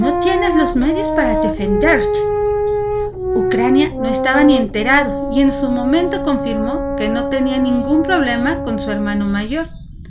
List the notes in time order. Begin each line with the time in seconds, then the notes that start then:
0.00 F4
0.80 D#4
1.56 G#4
3.12 F#4
3.89 C4
4.68 C#4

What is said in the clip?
no tienes los medios para defenderte. Ucrania no estaba ni enterado y en su momento confirmó que no tenía ningún problema con su hermano mayor.